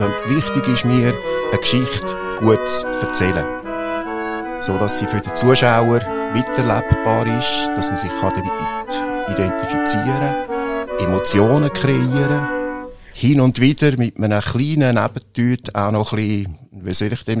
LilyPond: <<
  \new Staff \with { instrumentName = "flute" } { \time 4/4 \tempo 4 = 149 dis''2. b'4 | cis''2 dis''4 b'4~ | b'4 e''4 fis''2~ | fis''4 e''2.~ |
e''2 fis''4. g''8 | a''2 g''8 fis''8 e''4 | fis''4 g''4 fis''8 e''8 d''4 | cis''2 b'2 | }
  \new Staff \with { instrumentName = "oboe" } { \time 4/4 b'8 cis''8 dis''8 cis''8 b'2~ | b'4 ais'4 b'4 fis'4~ | fis'4 b'4 cis''4 b'4~ | b'8 a'8 gis'2 a'4~ |
a'1~ | a'4 cis''4 b'4. a'8~ | a'4 b'4 cis''4 b'4~ | b'4 ais'4 fis'2 | }
  \new Staff \with { instrumentName = "clarinet" } { \time 4/4 gis'4 ais'4 gis'4 fis'4 | gis'4 fis'2 dis'4~ | dis'4 e'2~ e'8 cis'8 | dis'4 b2 cis'4 |
d'4 e'4 d'2 | e'4 a'4 d'4 e'4 | d'2 cis'4 fis'4 | g'4 fis'8 e'8 d'2 | }
  \new Staff \with { instrumentName = "bassoon" } { \time 4/4 gis4 g4 gis8 fis8 e8 dis8 | e8 cis8 fis8 fis,8 b,2~ | b,4 gis4 a4 b4 | b,4 e2 a4 |
b4 cis'4 d'2 | cis'4 a4 b4 cis'4 | d'4 b4 ais4 b4 | e4 fis4 b2 | }
>>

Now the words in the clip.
wichtig ist mir, eine Geschichte gut zu erzählen. So, dass sie für den Zuschauer miterlebbar ist, dass man sich damit identifizieren kann, Emotionen kreieren, hin und wieder mit einem kleinen Nebentüt auch noch ein bisschen, wie soll ich dem